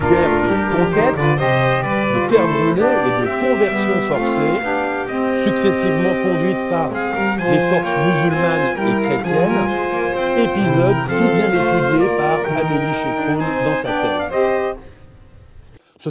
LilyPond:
<<
  \new Staff \with { instrumentName = "trumpet" } { \time 4/4 \tempo 4 = 130 ais'2 c''8 d''8 dis''4 | d''4 c''4 d''4 e''4~ | e''4 f''2 dis''4~ | dis''2. f''4 |
gis''4 g''4 gis''4 g''8 f''8 | gis''2 g''2 | f''2 d''4 g''4~ | g''4 gis''4 g''8. f''16 dis''4 | }
  \new Staff \with { instrumentName = "violin" } { \time 4/4 f'4 g'4. b'8 c''4 | b'4 a'4 g'2~ | g'4 f'4 g'2~ | g'2. gis'8 ais'8 |
c''4 cis''4 c''4 ais'4 | gis'8 ais'8 c''2~ c''8 ais'8 | a'4 c''4 ais'2~ | ais'4 c''4 d''4 c''4 | }
  \new Staff \with { instrumentName = "saxophone" } { \time 4/4 d'2 dis'8 f'8 g'4~ | g'8 f'8 e'4 d'4 c'4 | b4 c'4 d'4 c'4~ | c'1 |
f'2. e'4 | f'2. e'4 | c'4 f'2 dis'4~ | dis'2 d'4 g'4 | }
  \new Staff \with { instrumentName = "double bass" } { \time 4/4 ais8 a8 g8 f8 dis8 d8 c4 | g4 a4 b4 c'4 | g4 a4 b4 c'4~ | c'2. gis8 g8 |
f4 ais4 c'4 g4 | f8 g8 gis8 ais8 c'4 c4 | f4 a4 ais4 dis4 | dis'8 d'8 c'4 b4 c'4 | }
>>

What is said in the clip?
guerres de conquête, de terre brûlée et de conversion forcée, successivement conduites par les forces musulmanes et chrétiennes, épisode si bien étudié par Amélie Chekroun dans sa thèse. Ce